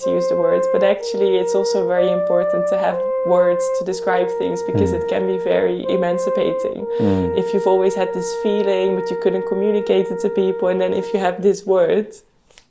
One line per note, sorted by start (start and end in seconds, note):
0.00 0.97 C5
0.99 1.95 A#4
1.95 2.90 D5
2.90 3.87 C5
3.89 5.82 A#4
5.82 6.78 C5
6.78 11.62 A#4